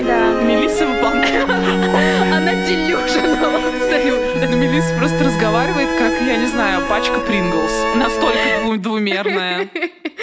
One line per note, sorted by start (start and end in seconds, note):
0.00 0.72 C4
0.00 0.39 F4
0.00 1.46 G#4
0.00 0.75 D#5
0.39 0.75 D#4
0.75 2.91 C#4
0.75 1.46 C#4
0.75 1.45 F5
1.45 2.91 F#3
1.45 2.90 A#4
1.45 4.34 F#5
2.90 4.33 B3
2.90 4.35 D#4
2.90 6.51 B4
4.33 5.77 E3
4.33 8.68 E4
4.33 7.23 G#5
5.77 6.14 E4
6.15 6.51 D#4
6.51 6.87 C#4
6.51 8.68 C#5
6.87 7.23 B3
7.24 8.68 A3
7.24 8.68 A5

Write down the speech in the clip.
Да. Мелисса выполняет. Она delusional абсолютно. Ну, Мелисса просто разговаривает, как, я не знаю, пачка Принглс. Настолько дву- двумерная.